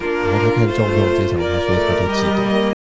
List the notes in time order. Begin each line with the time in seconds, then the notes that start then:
0.00 A#3 D4 F4 A#4
0.67 A3 F4 C5
1.37 A#3 A#4 D5
1.74 A3
2.05 G3 G4 D#5
2.43 A#3